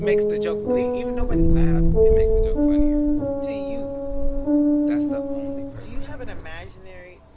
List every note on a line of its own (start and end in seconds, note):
0.00 0.63 G#3
0.66 1.29 B3
1.30 1.93 E3
1.93 2.55 A3
2.55 3.18 D4
3.18 4.44 C#4
4.44 5.08 D4
5.08 5.71 C#4